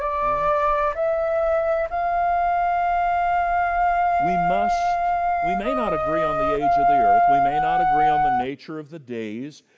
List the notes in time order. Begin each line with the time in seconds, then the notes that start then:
0.00 D5
0.95 E5
1.90 F5
5.62 D#5
6.59 F5
7.49 F#5